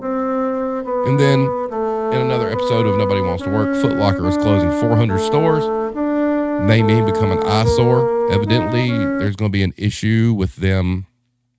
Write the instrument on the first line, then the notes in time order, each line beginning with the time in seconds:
bassoon
0.00 C4
0.84 B3
1.70 A3
2.51 B3
3.38 C#4
4.21 D4
5.07 A3
5.93 D4
6.77 A3
7.62 A#3
8.44 D#4
8.87 C#4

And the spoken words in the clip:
And then in another episode of Nobody Wants to Work, Footlocker is closing 400 stores. May mean become an eyesore. Evidently, there's going to be an issue with them